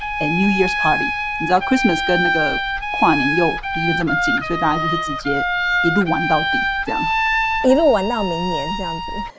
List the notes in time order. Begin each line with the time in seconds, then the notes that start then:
0.00 G#5
1.60 G5
2.80 G#5
3.63 G5
4.06 F5
4.40 D#5
5.24 F5
6.05 G5
6.86 A5
7.68 A#5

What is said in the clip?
and New Year's party. 你知道 Christmas 跟那个跨年又离得这么近，所以大家就是直接 一路玩到底这样。一路玩到明年这样子。